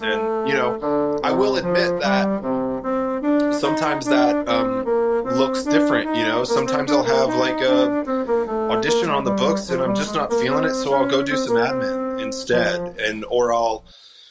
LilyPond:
\new Staff \with { instrumentName = "bassoon" } { \time 4/4 \tempo 4 = 149 a2 d4 c4 | f4 g4 c4 c'4 | d'4 dis'4 d'4 c'4 | ais4 c'4 d'4 dis'4 |
ais8 c'8 d'8 ais8 dis'4 d'4 | c'8 ais8 a4 ais8 gis8 g4 | f8 g8 gis8 ais8 c'4 cis'4 | c'8 ais8 c'2 f4 | }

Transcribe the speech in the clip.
And, you know, I will admit that mm-hmm. sometimes that, um, looks different, you know, sometimes I'll have like a, audition on the books and I'm just not feeling it, so I'll go do some admin instead, and or I'll